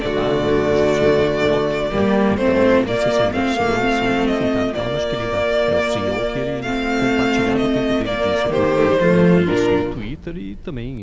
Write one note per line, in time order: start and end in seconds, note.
0.00 1.90 D3
0.00 1.91 A3
0.00 1.91 F#4
0.00 2.36 D5
1.90 2.37 G3
1.90 2.38 A#3
1.90 2.38 G4
2.36 2.84 A3
2.36 2.86 C4
2.36 8.51 F4
2.36 2.84 C5
2.84 3.31 A#3
2.84 3.33 A#3
2.84 3.32 D5
3.31 4.73 A3
3.31 3.56 C4
3.31 4.26 F5
3.56 3.79 A#3
3.79 4.74 C4
4.26 4.74 D#5
4.74 6.63 A#3
4.74 6.65 A#3
4.74 6.61 D5
6.61 8.04 A3
6.61 8.05 C4
6.61 7.56 F5
7.56 8.04 D#5
8.04 8.49 A#3
8.04 8.76 A#3
8.04 8.52 D5
8.49 8.96 D#3
8.49 8.98 G4
8.49 9.46 C5
8.76 8.86 A3
8.86 8.98 G3
8.99 9.47 F3
8.99 9.46 A3
8.99 9.94 F4
9.46 9.98 A#2
9.46 9.94 D4
9.46 9.93 A#4